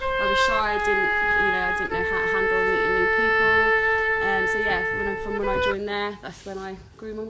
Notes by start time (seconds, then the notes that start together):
0.00 C5
0.63 G#4
1.89 A4
5.42 B4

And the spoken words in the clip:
I was shy. I didn't, you know, I didn't know how to handle meeting new people. Um, so yeah, when I, from when I joined there, that's when I grew my